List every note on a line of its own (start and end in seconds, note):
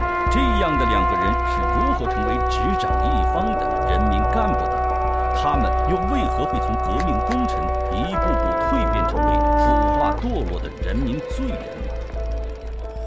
0.00 2.01 F4
2.04 8.11 F#4
8.11 9.13 E4
9.15 10.17 D4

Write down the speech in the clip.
这样的两个人是如何成为执掌一方的人民干部的？他们又为何会从革命功臣一步步蜕变成为腐化堕落的人民罪人呢？